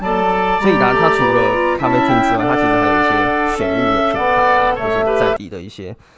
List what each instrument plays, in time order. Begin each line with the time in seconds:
0.00 bassoon F#3, clarinet A4, oboe D5, flute A5
0.59 bassoon G3, clarinet G4, flute A#5
0.92 bassoon A3
1.18 bassoon B3
1.51 clarinet F4
1.78 bassoon C#4, clarinet E4, oboe E5, flute A5
2.09 flute G5
2.35 bassoon D4, clarinet A4, oboe D5, flute F#5
3.56 bassoon C#4, flute E5, oboe E5
4.14 bassoon B3, oboe D5, flute F#5
4.75 bassoon A3, oboe C#5, flute E5
5.05 clarinet G4, oboe B4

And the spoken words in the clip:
嗯，所以呢，它除了咖啡厅之外，它其实还有一些选物的品牌啊，或是在地的一些